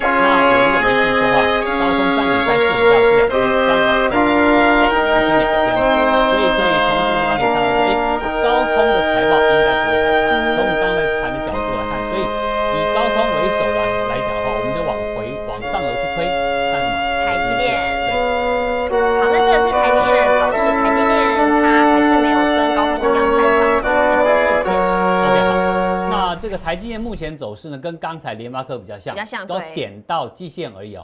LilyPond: <<
  \new Staff \with { instrumentName = "violin" } { \time 4/4 \tempo 4 = 73 cis''4 dis''4 f''2 | dis''4 f''4 g''2 | f''2 g''2~ | g''2 dis''2~ |
dis''2. f''4~ | f''2. fis''4 | d''4 e''4 fis''2~ | fis''8 e''8 d''4 cis''2 | }
  \new Staff \with { instrumentName = "oboe" } { \time 4/4 gis'2 cis''2 | c''4 ais'2 c''4~ | c''4 ais'2.~ | ais'2 c''2~ |
c''2. cis''4~ | cis''1 | b'4 a'2. | cis''4 fis'8 gis'8 ais'2 | }
  \new Staff \with { instrumentName = "trombone" } { \time 4/4 f'4 gis'2 ais'4 | g'4 f'4 dis'2~ | dis'4 d'4 dis'2~ | dis'2. gis'4~ |
gis'1~ | gis'2. fis'4~ | fis'4 e'4 d'2 | cis'4 d'8 e'8 fis'2 | }
  \new Staff \with { instrumentName = "bassoon" } { \time 4/4 cis'4 c'4 cis'4 ais4 | c'4 d'4 dis'4 c'4 | gis4 ais4 dis2~ | dis2 gis2~ |
gis2. cis4~ | cis2 b4 ais4 | b4 cis'4 d'2 | ais4 b4 fis2 | }
>>